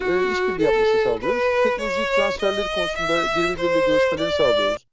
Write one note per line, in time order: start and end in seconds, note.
0.00 0.58 F#4
0.58 1.17 A4
1.21 1.78 B4
1.78 2.37 C#5
2.39 2.95 D#5
2.95 3.55 E5
3.57 4.16 C5
4.17 4.76 D5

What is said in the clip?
E, işbirliği yapmasını sağlıyoruz. Teknoloji transferleri konusunda birbirleriyle görüşmelerini sağlıyoruz.